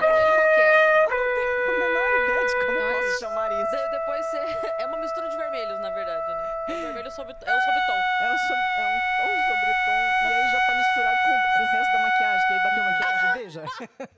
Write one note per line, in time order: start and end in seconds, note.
0.00 1.07 D#5
1.10 3.21 B4
3.21 7.46 E5
7.46 13.35 F#5